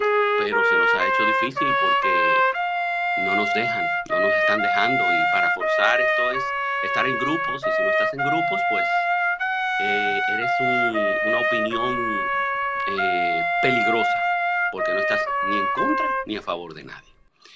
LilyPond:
\new Staff \with { instrumentName = "trumpet" } { \time 4/4 \tempo 4 = 118 gis'4 ais'4 c''4 cis''4 | c''4 f''2. | dis''4 f''2 dis''4~ | dis''8 cis''2~ cis''8 dis''4 |
f''2~ f''8 fis''4.~ | fis''8 f''4 dis''4. cis''4~ | cis''4. f''2~ f''8~ | f''4 dis''4 cis''4 c''4 | }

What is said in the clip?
pero se nos ha hecho difícil porque no nos dejan, no nos están dejando y para forzar esto es estar en grupos y si no estás en grupos, pues eh, eres una opinión eh, peligrosa porque no estás ni en contra ni a favor de nadie.